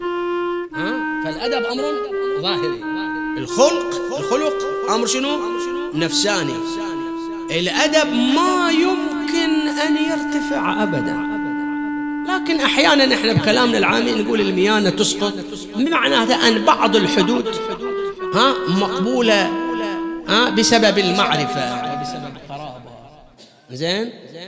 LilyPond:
\new Staff \with { instrumentName = "clarinet" } { \time 4/4 \tempo 4 = 86 f'4 dis'4 ais'8 gis'8 g'8 f'8 | dis'4 f'4 g'4. f'8~ | f'8 e'16 d'16 e'2 d'4~ | d'1~ |
d'1~ | d'2. e'4 | d'4 a'8 g'8 fis'4. e'8~ | e'4 dis'4 b2 | }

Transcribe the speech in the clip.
ها؟ فالأدب أمر ظاهري. الخلق الخلق أمر شنو؟ نفساني. الأدب ما يمكن أن يرتفع أبدا. لكن أحيانا إحنا بكلامنا العامي نقول الميانة تسقط. بمعنى أن بعض الحدود ها مقبولة. ها؟ بسبب المعرفة وبسبب القرابة. زين؟